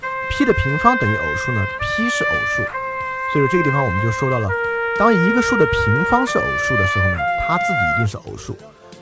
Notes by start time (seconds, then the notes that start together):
0.02 C5
1.79 D5
2.73 C5
4.48 A#4
6.26 D5
7.16 F5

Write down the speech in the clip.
p 的平方等于偶数呢？p 是偶数，所以说这个地方我们就说到了，当一个数的平方是偶数的时候呢，它自己一定是偶数。